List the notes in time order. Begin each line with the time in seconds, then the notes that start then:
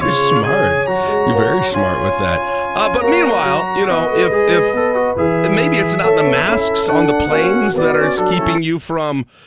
0.00 C#3 F4 G#4 C#5
0.43 G#4 C#5 G#5
0.86 F#3 F#4 A#5
1.06 G#3
1.32 A#3
1.52 F#3
1.71 C#4 F4 G#5
3.00 A#3 F#4 A#5
3.42 F#3
3.86 B3 B4 D#5
4.10 A3
4.30 G#3 G#4
4.73 B3 A4
4.94 F#4
5.16 E3 G#4 E5
6.02 A3 A4 C#5
6.24 B3
6.44 C#4 E4 A4
6.86 D4 F#5
7.27 A#3 C#4 F#4
7.74 B3 D5
7.97 C#4
8.16 F#3 D4 A4
8.37 C#4 E4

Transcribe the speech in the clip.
You're smart. You're very smart with that. Uh, but meanwhile, you know, if if maybe it's not the masks on the planes that are keeping you from